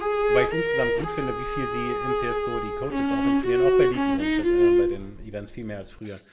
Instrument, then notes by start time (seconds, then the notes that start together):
viola
0.00 G#4
0.51 A#4
1.03 G#4
2.91 C#4
3.43 F#4
3.94 C#4
4.19 D#4
4.43 F4